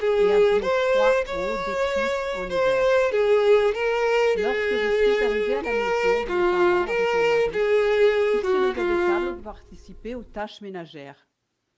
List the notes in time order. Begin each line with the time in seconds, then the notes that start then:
0.00 G#4
0.61 C5
1.26 C#5
2.49 C5
3.11 G#4
3.74 A#4
4.36 G#4
5.63 A#4
6.28 F4
6.86 A#4
7.52 G#4
8.43 F#4
8.76 F4